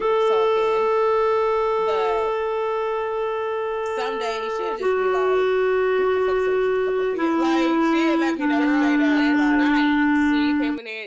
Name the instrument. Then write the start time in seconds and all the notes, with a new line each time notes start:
clarinet
0.00 A4
4.79 F#4
7.17 E4
8.38 D4